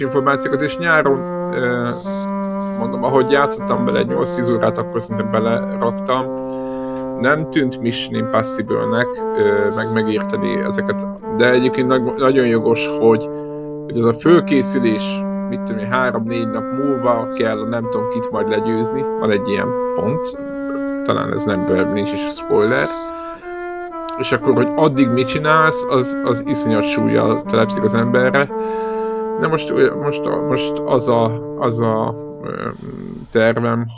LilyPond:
\new Staff \with { instrumentName = "bassoon" } { \time 4/4 \tempo 4 = 59 c'4 f4 g4 a8 g8 | f4 g4 c2 | c'8 b8 a4 g4 a4 | d2 g2 |
c'4. b8 a4 b4 | cis'4 d'4 e'4 f'8 e'8 | d'8 c'8 b8 cis'8 d'4 g4 | a4 d2. | }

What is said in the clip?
információkat, és nyáron mondom, ahogy játszottam bele egy 8-10 órát, akkor szerintem beleraktam, nem tűnt Mission Impossible-nek meg megírtani ezeket, de egyébként nagyon jogos, hogy, hogy az a fölkészülés, mit tudom én, három-négy nap múlva kell, nem tudom kit majd legyőzni, van egy ilyen pont, talán ez nem, nincs is spoiler, és akkor, hogy addig mit csinálsz, az, az iszonyat súlya telepszik az emberre. De most, most, most az, a, az a tervem,